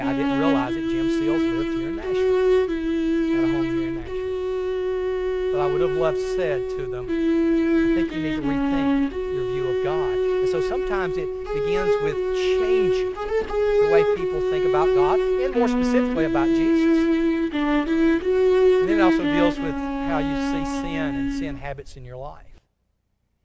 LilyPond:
\new Staff \with { instrumentName = "viola" } { \time 4/4 \tempo 4 = 89 cis'4 e'2 fis'4 | e'2 fis'2~ | fis'2~ fis'8 e'4. | dis'8 cis'4 fis'2~ fis'8~ |
fis'4 gis'4 fis'4. gis'16 a'16 | gis'4 fis'2 b4 | e'2 d'8 e'8 fis'4 | e'8 d'8 cis'2. | }